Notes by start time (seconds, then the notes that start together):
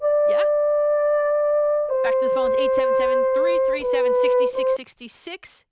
0.00 D5
1.89 C5
3.80 B4
4.53 C5